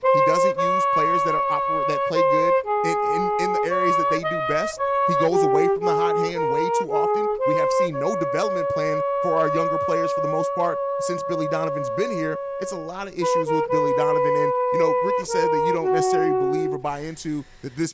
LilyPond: \new Staff \with { instrumentName = "saxophone" } { \time 4/4 \tempo 4 = 114 c''4 cis''2. | c''4 gis'2 cis''4 | dis''4 cis''4 g'4 gis'4 | ais'4 gis'4 c''4 cis''4~ |
cis''1~ | cis''1~ | cis''4 b'8 ais'8 b'2~ | b'4 ais'4 fis'2 | }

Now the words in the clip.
He doesn't use players that are operate that play good in in, in the areas that they do best. He goes away from the hot hand way too often. We have seen no development plan for our younger players for the most part since Billy Donovan's been here. It's a lot of issues with Billy Donovan. And, you know, Ricky said that you don't necessarily believe or buy into that this